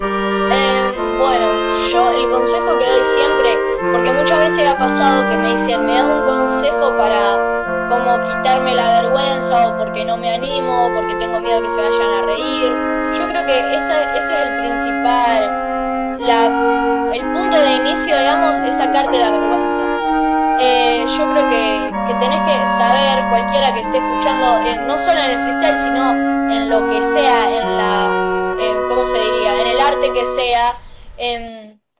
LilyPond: <<
  \new Staff \with { instrumentName = "flute" } { \time 4/4 \tempo 4 = 63 d''4 dis''4 d''4 c''4~ | c''4 ais'4 c''4 d''4 | c''1 | cis''4 dis''4 f''2~ |
f''4 fis''4 gis''4 f''8 fis''8 | gis''4 g''4 gis''4 ais''4~ | ais''4 a''4 f''2 | fis''2 dis''2 | }
  \new Staff \with { instrumentName = "oboe" } { \time 4/4 ais'4 c''4. ais'4. | a'4 g'4 f'2~ | f'2. a'4 | ais'4 gis'2.~ |
gis'4 ais'4 gis'2 | ais'2 c''4 cis''4~ | cis''4 c''4 gis'2 | fis'4 ais'4 b'2 | }
  \new Staff \with { instrumentName = "clarinet" } { \time 4/4 g'4 f'2 g'4 | f'4 d'8 dis'8 d'8 c'8 ais4 | a2. f'4~ | f'4 dis'4 cis'2 |
c'4 cis'4 dis'4 cis'8 dis'8 | f'4 dis'2 ais4~ | ais4 dis'4 cis'2~ | cis'4 fis'2. | }
  \new Staff \with { instrumentName = "bassoon" } { \time 4/4 g4 a4 ais4 dis4 | f4 g4 a4 ais4 | f1 | ais4 c'4 cis'2 |
c'4 ais4 c'4 cis'4 | d'4 dis'4 c'4 g4~ | g4 gis4 cis4 cis'4 | ais4 fis4 b2 | }
>>